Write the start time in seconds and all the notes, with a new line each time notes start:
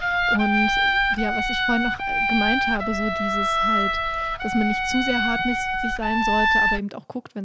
0.00 F5
0.38 G5
1.17 F#5
1.99 G5
2.79 E5
4.39 F#5
6.01 A5